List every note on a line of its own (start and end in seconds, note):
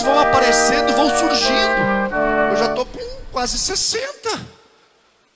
0.00 2.07 D#3
0.00 1.05 G4
0.00 0.72 D#5
0.06 1.41 A#3
0.72 1.41 D5
1.05 1.40 F#4
1.40 1.75 A3
1.40 2.08 G4
1.40 2.11 C5
1.75 2.09 G3
2.09 2.78 D3
2.09 2.82 A3
2.09 2.79 F#4
2.09 2.80 D5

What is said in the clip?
vão aparecendo e vão surgindo. Eu já estou com quase 60.